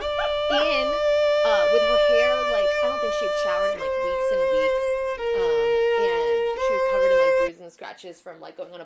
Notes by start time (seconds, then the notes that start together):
0.00 D5
3.78 C5
5.17 A#4
6.56 C5